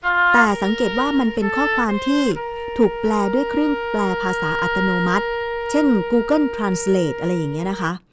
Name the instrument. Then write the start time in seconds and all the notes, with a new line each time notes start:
oboe
0.02 F4
0.47 A#4
1.40 A4
1.88 C5
2.35 A#4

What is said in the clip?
แต่สังเกตว่ามันเป็นข้อความที่ถูกแปลด้วยเครื่องแปลภาษาอัตโนมัติ เช่น Google Translate อะไรอย่างเงี้ยนะคะ